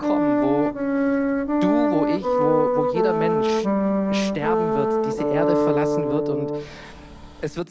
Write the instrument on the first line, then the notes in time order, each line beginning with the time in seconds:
bassoon
0.00 D4
0.73 C#4
1.46 D4
2.22 B3
2.93 A3
3.63 G3
4.41 A3
5.16 D3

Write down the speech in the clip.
kommen, wo du, wo ich, wo, wo jeder Mensch sterben wird, diese Erde verlassen wird und es wird